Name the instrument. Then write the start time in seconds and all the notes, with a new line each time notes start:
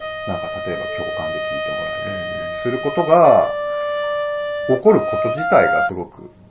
clarinet
0.00 D#5
3.20 D5
4.85 D#5
5.36 F5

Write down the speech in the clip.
なんか例えば共感で聞いてもらえたりすることが、起こること自体がすごく